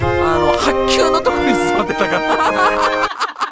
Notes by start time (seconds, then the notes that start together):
0.00 F4 G#4 C5
0.30 A#4 D5
0.60 C4 G4 C5 D#5
1.22 D4 F4 A#4 F5
1.84 D#4 G5
2.47 G#3 C5 G#5
2.80 G5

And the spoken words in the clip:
あの、発球のとこに座ってたから、